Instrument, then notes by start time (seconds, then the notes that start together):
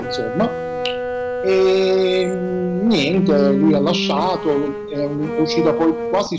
double bass
0.00 B3
3.12 G3
4.20 G#3
5.24 A#3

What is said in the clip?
insomma. Mm e niente, lui ha lasciato, è, un, è, uscita poi quasi